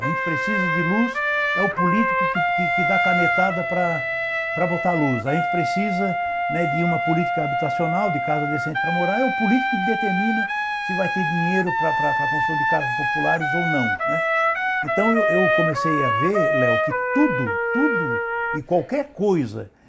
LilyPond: \new Staff \with { instrumentName = "trumpet" } { \time 4/4 \tempo 4 = 103 c''2 d''4 c''4 | f''2 e''2~ | e''4 f''2.~ | f''2. g''4~ |
g''2 gis''2 | a''2 gis''4 fis''4 | e''4 fis''8 e''8 dis''4 cis''4 | dis''4 b'4 ais'2 | }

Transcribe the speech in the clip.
A gente precisa de luz, é o político que, que, que dá canetada para botar luz. A gente precisa né, de uma política habitacional, de casa decente para morar, é o político que determina se vai ter dinheiro para a construção de casas populares ou não. Né? Então eu, eu comecei a ver, Léo, que tudo, tudo e qualquer coisa